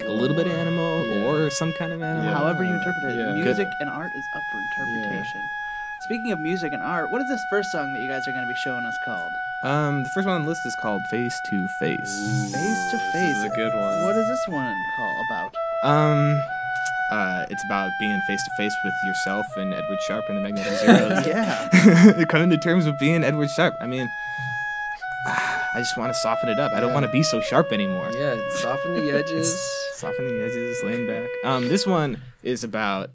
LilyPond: \new Staff \with { instrumentName = "clarinet" } { \time 4/4 \tempo 4 = 60 cis''2 fis''2 | gis''2 fis''2~ | fis''1~ | fis''8 g''4 e''4 a''4 e''8~ |
e''8 fis''4 g''4 fis''4 dis''8~ | dis''8 e''2.~ e''8 | gis''4 fis''4 e''4 dis''8 cis''8~ | cis''2 b'2 | }